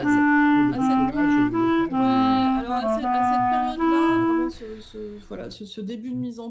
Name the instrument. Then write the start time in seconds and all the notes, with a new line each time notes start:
clarinet
0.00 D4
0.73 C4
1.12 D4
1.50 E4
1.89 C4
2.65 B3
2.81 A3
3.00 B3
3.75 E4